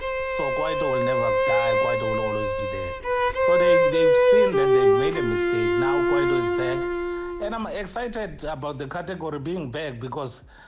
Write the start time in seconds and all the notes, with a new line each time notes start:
0.00 C5
3.03 B4
3.34 C5
3.91 B4
4.51 G4
5.13 F4